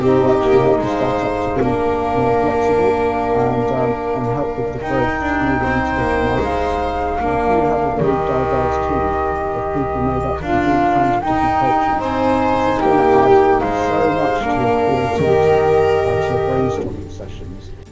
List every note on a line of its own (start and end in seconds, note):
0.00 0.40 C4
0.00 1.58 D#4
0.00 0.80 G4
0.00 0.82 D#5
0.40 0.78 A#3
0.78 1.58 G#3
0.78 1.62 C5
0.78 4.81 F5
1.58 4.80 A#3
1.58 4.78 D4
1.58 5.62 A#4
4.81 5.21 D#4
4.81 7.19 D#4
4.81 6.41 G5
5.21 5.61 D4
5.62 5.97 C4
5.62 7.20 C5
5.97 6.37 A#3
6.39 7.19 G#3
6.39 8.01 F5
7.19 8.00 A#3
7.19 7.99 D4
7.19 12.00 A#4
7.99 10.40 D#3
7.99 10.39 G4
7.99 10.41 D#5
10.41 11.21 D4
10.41 11.20 F4
10.41 11.20 F5
11.20 14.40 D#4
11.20 11.99 D#4
11.20 12.00 G5
11.99 12.79 C4
11.99 12.80 C5
11.99 12.80 G#5
12.80 13.61 A#3
12.80 13.61 G4
12.80 13.60 G5
13.60 14.41 G#3
13.60 14.41 C5
13.60 15.20 F5
14.41 15.18 A#3
14.41 15.21 D4
14.41 16.83 A#4
15.18 16.78 D#3
15.18 16.82 G4
15.18 16.80 D#5